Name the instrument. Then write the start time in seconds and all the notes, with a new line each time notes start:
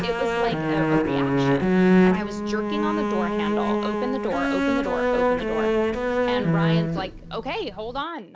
cello
0.00 A#3
0.51 D#3
1.06 C#3
1.60 F#3
2.15 G#3
4.32 C#4
4.84 B3
5.40 A3
5.94 B3
6.43 E3